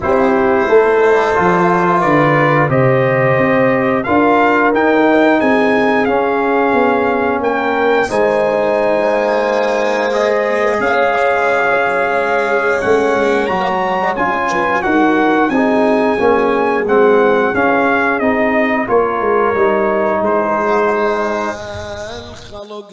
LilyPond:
<<
  \new Staff \with { instrumentName = "trumpet" } { \time 4/4 \tempo 4 = 89 c''2. d''4 | dis''2 f''4 g''4 | gis''4 f''2 g''4 | gis''2. dis''4 |
f''2. fis''4 | ais''4 gis''4 fis''4 gis''4~ | gis''4 fis''4 f''4 dis''4 | cis''2 c''2 | }
  \new Staff \with { instrumentName = "horn" } { \time 4/4 g'4 a'2 b'4 | c''2 ais'2 | gis'2. ais'4 | c''1 |
cis''1~ | cis''4. b'8 ais'4 gis'4~ | gis'1 | ais'2 gis'2 | }
  \new Staff \with { instrumentName = "trombone" } { \time 4/4 e'2 f'2 | g'2 f'4 dis'4~ | dis'4 cis'2. | dis'2. gis'4~ |
gis'2. cis'4 | fis'4 f'4 fis'4 dis'4 | cis'4 c'4 cis'4 dis'4 | f'4 dis'2. | }
  \new Staff \with { instrumentName = "tuba" } { \time 4/4 c'4 a4 f4 d4 | c4 c'4 d'4 dis'4 | c'4 cis'4 b4 ais4 | gis1 |
cis'2. a8 gis8 | fis4 cis'4 dis'4 c'4 | ais4 gis4 cis'4 c'4 | ais8 gis8 g4 gis2 | }
>>